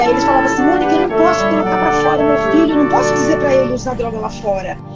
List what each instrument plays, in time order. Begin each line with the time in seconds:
0.00 bassoon C#4, clarinet E4, oboe A4, flute A5
0.54 bassoon D4, clarinet F#4, flute F#5
0.79 clarinet G4, oboe B4
1.08 bassoon A3, clarinet A4, oboe C#5, flute E5
1.37 bassoon G3
1.62 bassoon F#3, oboe D5, flute F#5
1.89 bassoon D3
2.02 flute G5
2.15 bassoon A3, oboe C#5, flute E5
2.43 clarinet G4
2.67 bassoon D3, clarinet F#4, oboe A4, flute D5